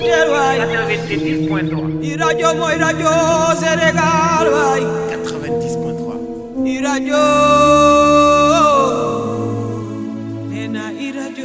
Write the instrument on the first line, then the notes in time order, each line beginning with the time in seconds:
tuba
0.00 A#3
1.11 D#3
2.19 A#3
2.71 D#3
3.29 F3
4.37 A3
5.45 A#3
6.54 C4
7.63 D4
8.72 A#3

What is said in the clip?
teel waay. 90.3. iradio mooy rajo Sénégal waay. 90.3. iradio nena